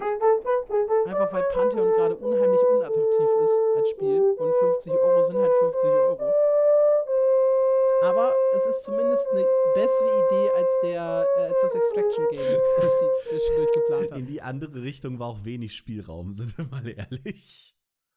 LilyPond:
\new Staff \with { instrumentName = "horn" } { \time 4/4 \tempo 4 = 136 gis'8 a'8 b'8 gis'8 a'8 d''8 cis''8 b'8 | a'4 b'4. a'4.~ | a'4 g'4 b'4 c''4 | b'4 c''4 d''2 |
c''1 | cis''4 c''2.~ | c''4 cis''4 c''8 ais'8 gis'8 ais'8 | c''2 ais'2 | }